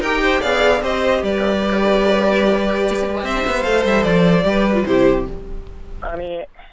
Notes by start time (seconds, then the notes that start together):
0.00 D#4 G4 A#4 G5
0.22 C5
0.40 B3 G#4 D5 F5
0.81 C4 G4 C5 D#5
1.22 G3 B4 D5
3.22 C4 C5 E5
3.47 B3
3.62 A3 A4 F5
3.85 G3 E5
4.03 F3 D5
4.43 G3 G4 B4
4.74 F4
4.85 C3 E4 G4 C5